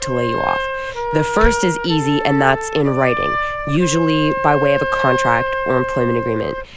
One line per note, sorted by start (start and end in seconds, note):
0.00 0.94 C5
0.94 1.88 A#4
1.88 2.84 A4
2.84 3.79 D5
3.79 6.65 C5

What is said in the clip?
to lay you off. The first is easy, and that's in writing, usually by way of a contract or employment agreement.